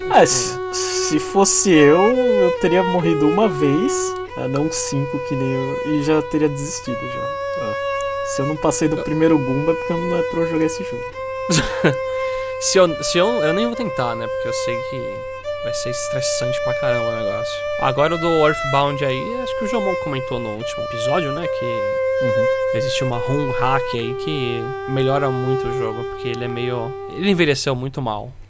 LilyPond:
\new Staff \with { instrumentName = "violin" } { \time 4/4 \tempo 4 = 70 fis'2 cis''8 b'8 ais'8 gis'8 | fis'4 b'2. | cis''2 b'2~ | b'4 c''2 d''4 |
c''2 d''2~ | d''4 e''4 c''2 | d''4 c''2 b'4 | g'1 | }